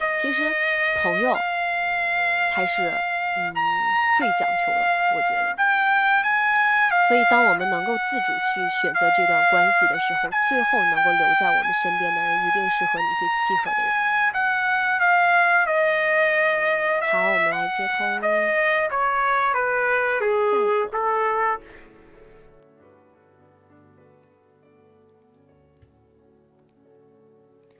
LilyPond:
\new Staff \with { instrumentName = "trumpet" } { \time 4/4 \tempo 4 = 89 dis''2 f''2~ | f''4~ f''16 ais''4 f''4.~ f''16~ | f''16 g''4 gis''4 f''4 fis''8.~ | fis''4~ fis''16 f''4. fis''8 gis''8.~ |
gis''16 g''4 gis''2 ais''8.~ | ais''16 gis''4 fis''4 f''4 dis''8.~ | dis''4~ dis''16 e''8. fis''4 dis''4 | cis''4 b'4 gis'4 a'4 | }